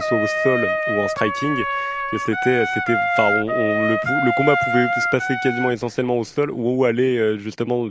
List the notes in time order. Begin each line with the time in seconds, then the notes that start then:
0.00 D#5
1.15 C#5
2.31 F#5
2.86 F5
3.47 D#5
4.05 F5
5.18 F#5